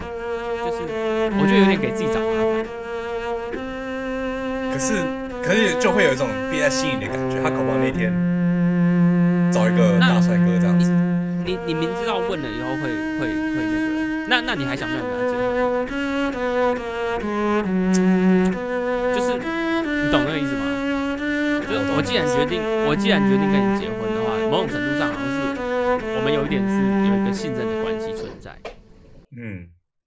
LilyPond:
\new Staff \with { instrumentName = "cello" } { \time 4/4 \tempo 4 = 68 ais4 a8 g8 a4 ais4 | c'2 b4 c'4 | c4 f2.~ | f4 ais4 dis'2~ |
dis'8 cis'16 dis'16 b4 cis'8 b8 ais8 gis8 | fis4 b4 e'8 d'8 cis'4 | d'8 cis'8 b8 a8 g4 a4 | d'8 cis'8 b8 a8 g4 a4 | }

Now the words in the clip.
就是，我觉得有点给自己找麻烦。可是，可是就会有一种憋在心里的感觉。他搞不好那天。找一个大帅哥这样子，你你明知道问了以后会会会那个，那那你还想不想跟他结婚？就是你懂那个意思吗？就我既然决定，我既然决定跟你结婚的话，某种程度上好像是我们有一点是有一个信任的关系存在。嗯，